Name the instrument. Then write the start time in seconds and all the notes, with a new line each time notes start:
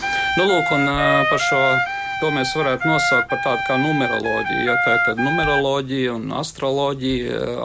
trumpet
0.01 G5
0.48 F5
0.96 D#5
1.39 F5
1.86 G5
2.80 F5
3.28 G5
4.23 G#5
4.45 G5
4.66 F5
5.16 G5